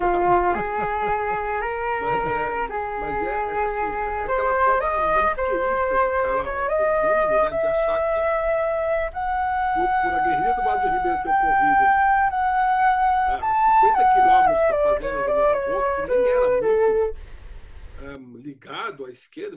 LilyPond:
\new Staff \with { instrumentName = "flute" } { \time 4/4 \tempo 4 = 112 f'4 gis'2 ais'4~ | ais'4 gis'2. | c''4 dis''4 c''2 | cis''8 dis''4. e''2~ |
e''4 fis''2.~ | fis''4 g''2 fis''4~ | fis''4 a''4 fis''4 e''8 d''8 | cis''8 d''8 cis''4 b'4 a'4 | }